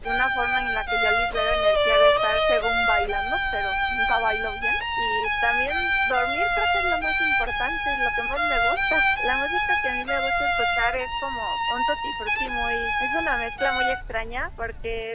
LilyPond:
\new Staff \with { instrumentName = "violin" } { \time 4/4 \tempo 4 = 137 g''2 f''4 dis''4 | d''4 dis''4 f''4 g''4~ | g''2~ g''8 gis''8 ais''4 | gis''4 g''4 f''2 |
g''4 gis''2 f''4 | g''4 gis''2 f''4~ | f''4 ais''2. | gis''16 a''16 gis''2~ gis''8 fis''4 | }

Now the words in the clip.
una forma en la que yo libero energía de estar según bailando, pero nunca bailo bien. Y también dormir creo que es lo más importante, lo que más me gusta. La música que a mí me gusta escuchar es como un tutti frutti muy... Es una mezcla muy extraña porque